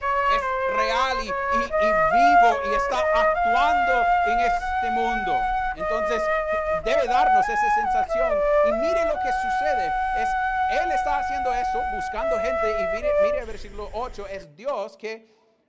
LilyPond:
\new Staff \with { instrumentName = "flute" } { \time 4/4 \tempo 4 = 143 cis''4 c''2 cis''4 | dis''4 f''4 cis''4 dis''4 | f''2. fis''4~ | fis''4.~ fis''16 dis''2~ dis''16~ |
dis''16 e''8 fis''4 gis''4 fis''8 e''8 d''16~ | d''8. e''4 fis''2~ fis''16~ | fis''1~ | fis''4 e''2 d''4 | }